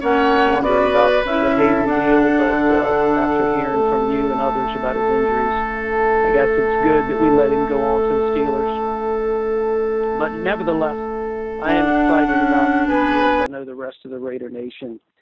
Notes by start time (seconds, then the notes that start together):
0.00 A#3 C#4 C#5 F#5
0.60 B3 F#4 B4 D5
1.25 C#4 E4 E5
1.57 A4
1.85 D4 F#5
2.47 D3
3.67 A3 C#4 E5
11.64 D4 F#5
12.26 C#4
12.87 B3 B4 G#5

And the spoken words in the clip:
Was wondering about the Hayden deal, but uh, after hearing from you and others about his injuries, I guess it's good that we let him go on to the Steelers. But nevertheless, I am excited about the year, as I know the rest of the Raider Nation